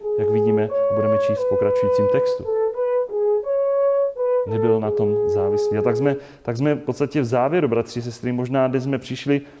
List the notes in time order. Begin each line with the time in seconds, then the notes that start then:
0.00 G#4
0.68 C#5
1.36 B4
2.44 A4
2.73 B4
3.09 G#4
3.43 C#5
4.15 B4
4.47 A4
4.83 G#4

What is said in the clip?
jak vidíme a budeme číst v pokračujícím textu. Nebyl na tom závislý. A tak jsme, tak jsme v podstatě v závěru, bratři, sestry, možná kde jsme přišli